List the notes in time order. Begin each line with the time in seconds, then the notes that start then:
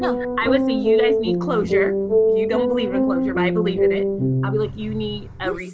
0.00 B3
0.44 C4
0.83 A3
1.25 F3
1.69 G3
2.09 A3
2.52 B3
2.92 C4
3.33 F3
3.76 G3
4.18 C3